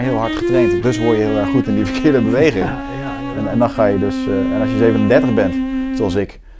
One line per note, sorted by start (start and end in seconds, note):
0.02 0.23 C#4
0.23 0.39 D#4
0.39 0.81 F4
0.85 1.22 D#4
1.22 1.63 C#4
1.64 2.46 C4
2.51 3.74 C#4
3.74 6.18 C4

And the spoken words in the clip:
heel hard getraind. Dus word je heel erg goed in die verkeerde beweging. Ja, ja, En, en dan ga je dus, eh, en als je 37 bent, zoals ik,